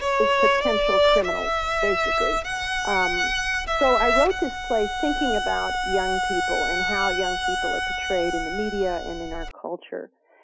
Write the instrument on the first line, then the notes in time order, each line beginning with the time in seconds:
violin
0.00 C#5
0.61 D5
1.24 E5
2.44 F#5
3.67 E5
4.30 F#5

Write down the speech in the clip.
as potential criminals, basically. Um, so I wrote this play thinking about young people and how young people are portrayed in the media and in our culture.